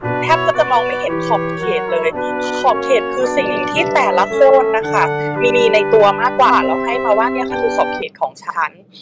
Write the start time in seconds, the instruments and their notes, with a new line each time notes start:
0.01 tuba B2, trombone D4, horn F#4, trumpet B4
0.27 trombone E4, trumpet C#5
0.53 tuba B3, trombone F#4, horn B4, trumpet D5
1.07 tuba E3, trombone G4, trumpet C#5
1.57 tuba F#3, trombone F#4, horn A#4
1.88 trombone E4
2.11 tuba B3, trombone D4, horn F#4, trumpet B4
2.66 tuba A#3, trombone C#4, trumpet C#5
3.20 tuba B3, trombone D4, trumpet D5
3.75 tuba G3, horn B4, trumpet E5
4.27 tuba A3, trombone C#4, horn A4
4.81 tuba D3, trombone D4, trumpet F#5
5.34 tuba G3, horn G4, trumpet B4
6.41 trombone C4, tuba C4, trumpet E5
7.47 tuba B3, trombone D4, trumpet G5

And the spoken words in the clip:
บจะมองไม่เห็นขอบเขตเลยขอบเขตคือสิ่งที่แต่ละคนนะคะมีมีในตัวมากกว่าแล้วให้มาว่าเนี่ยคือขอบเขตของฉัน